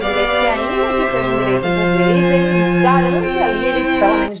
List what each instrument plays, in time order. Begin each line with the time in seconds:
0.00 cello B3, viola G4, violin D5 F5
0.54 cello C4, violin C5 E5
1.10 cello C3
1.61 cello F3, viola F4, violin F5
2.15 violin G#5
3.21 cello C4, violin G5
3.73 viola E4
4.03 violin A#4